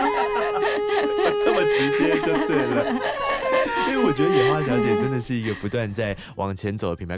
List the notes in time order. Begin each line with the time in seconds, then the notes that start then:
0.00 G#4
3.14 C#5
3.41 C5
3.66 A#4
3.93 G#4
4.17 G4
4.70 G#4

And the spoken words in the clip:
这么直接就对了。因为我觉得野花小姐真的是一个不断在往前走的品牌。